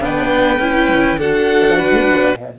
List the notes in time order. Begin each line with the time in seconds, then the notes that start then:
0.00 B3 D4 B4 G5
0.58 C#4 E4
1.17 D4 F#4 A4 F#5
1.78 B4